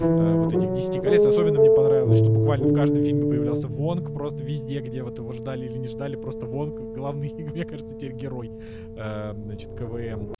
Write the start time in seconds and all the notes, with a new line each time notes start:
0.00 E3
0.53 F#3
1.04 G#3
1.55 A3
2.05 A2
2.60 D3
3.63 A3